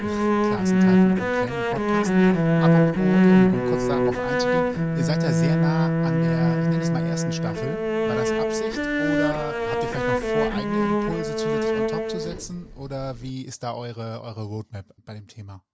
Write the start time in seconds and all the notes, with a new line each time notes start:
0.00 G#3
0.57 F#3
1.19 B3
1.47 A#3
1.76 G#3
2.05 F#3
2.34 E3
2.95 F#3
3.52 B2
4.14 B3
4.76 E3
7.54 A3
8.75 D4
9.34 A#3
9.94 B3
10.21 A3
10.53 G#3
11.11 A3